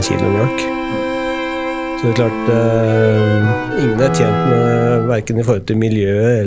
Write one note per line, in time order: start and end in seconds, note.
0.00 3.40 E4
0.00 2.86 C5
0.00 2.83 G5
0.07 2.28 C4
2.28 2.85 A3
2.85 3.41 B3
2.85 3.14 A4
2.85 3.99 F#5
3.14 3.42 C5
3.41 3.97 B2
3.41 3.98 D#4
3.41 3.70 B4
3.70 3.98 A4
3.98 5.11 E3
3.98 5.12 B3
3.98 5.13 G#4
3.98 5.12 E5